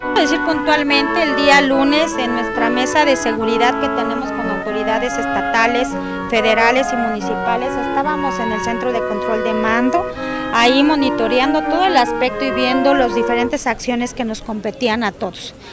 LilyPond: <<
  \new Staff \with { instrumentName = "flute" } { \time 4/4 \tempo 4 = 142 b'2 cis''4 d''4 | e''8 d''8 cis''4 b'2 | a'4 cis''4 dis''2 | f''2 cis''4 dis''4 |
f''4 fis''4 gis''4 ais''4~ | ais''4 dis''2. | gis''2 ais''8 gis''8 g''4 | gis''4 dis''4 f''4 cis''4 | }
  \new Staff \with { instrumentName = "oboe" } { \time 4/4 fis'4. gis'8 a'2 | b'4 a'2 gis'4 | e'2 a'4 gis'4~ | gis'2 ais'4 fis'4 |
gis'4 ais'4 b'4 cis''4~ | cis''4 b'2. | dis''4 cis''8 b'8 ais'2 | gis'8 ais'8 c''2 ais'4 | }
  \new Staff \with { instrumentName = "clarinet" } { \time 4/4 d'2 e'4 fis'4 | e'2 fis'4 e'8 d'8 | cis'2. c'4 | cis'2. b4~ |
b4 cis'8 fis'4 f'8 fis'4~ | fis'1 | dis'4 e'4 f'4 dis'4~ | dis'4 gis'8 fis'8 f'2 | }
  \new Staff \with { instrumentName = "bassoon" } { \time 4/4 b,4 b4 a4 gis8 fis8 | gis4 a4 d'4 e'4 | a2 gis8 fis8 gis4 | cis2 fis4 b8 ais8 |
gis4 fis4 cis'4 fis4~ | fis4 b2. | c'4 cis'4 d'4 dis'8 d'8 | c'8 ais8 gis4 cis'4 ais4 | }
>>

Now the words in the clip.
decir puntualmente el día lunes en nuestra mesa de seguridad que tenemos con autoridades estatales, federales y municipales, estábamos en el centro de control de mando, ahí monitoreando todo el aspecto y viendo las diferentes acciones que nos competían a todos,